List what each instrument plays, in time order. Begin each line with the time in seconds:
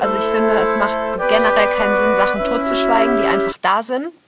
0.00 bassoon A3, oboe E4, clarinet A4, flute C5
1.17 bassoon B3, oboe G4, clarinet B4, flute D5
1.77 oboe F#4
2.35 bassoon C#4, oboe E4, flute E5
2.65 clarinet F#4
2.96 clarinet G4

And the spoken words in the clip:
Also ich finde, es macht generell keinen Sinn, Sachen totzuschweigen, die einfach da sind.